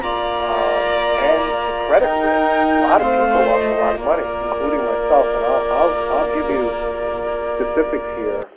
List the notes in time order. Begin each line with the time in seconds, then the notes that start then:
0.00 A#3 F4 D5 A#5
1.99 D#4 A#4 G5
2.97 A3 C4 C5 F5
3.47 F4 D#5
3.95 A#3 A#4 D5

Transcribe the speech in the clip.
um, and the credit risk, a lot of people lost a lot of money, including myself. And I'll I'll, I'll give you specifics here